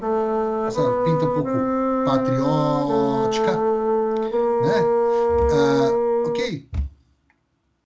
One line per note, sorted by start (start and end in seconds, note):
0.00 0.72 A3
0.73 1.43 B3
1.43 2.87 C4
2.87 4.30 A3
4.30 6.47 A#3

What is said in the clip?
essa pinta um pouco patriótica, né? Uh, ok.